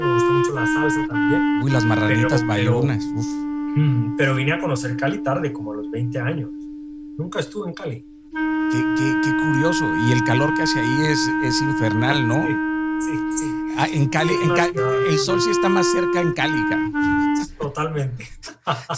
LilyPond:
\new Staff \with { instrumentName = "clarinet" } { \time 4/4 \tempo 4 = 110 f'4 dis'4 d'4 dis'4~ | dis'4 d'2.~ | d'1~ | d'2.~ d'16 dis'8.~ |
dis'1~ | dis'1~ | dis'2 f'4 g'4 | f'2 dis'4 d'4 | }